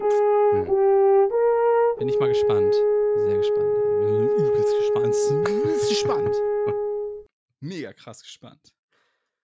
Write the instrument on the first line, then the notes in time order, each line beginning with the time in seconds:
horn
0.00 G#4
0.67 G4
1.30 A#4
1.98 G#4